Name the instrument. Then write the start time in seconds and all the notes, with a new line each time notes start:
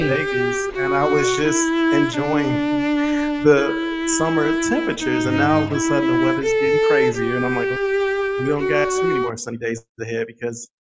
violin
0.00 G4
0.74 F#4
1.44 E4
2.12 D4
3.56 E4
4.99 D#4
5.73 E4
6.42 A4
7.14 G4
8.59 F#4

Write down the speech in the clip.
in Vegas, and I was just enjoying the summer temperatures, and now all of a mm-hmm. sudden the weather's getting crazier, and I'm like, okay, we don't got too many more sunny days ahead because